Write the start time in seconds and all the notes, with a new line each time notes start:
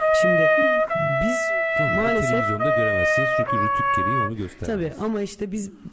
0.00 D#5
0.89 E5
2.59 D#5
3.46 C#5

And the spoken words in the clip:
Şimdi biz Normal maalesef televizyonda göremezsiniz çünkü rütük gereği onu göstermez. Tabii ama işte biz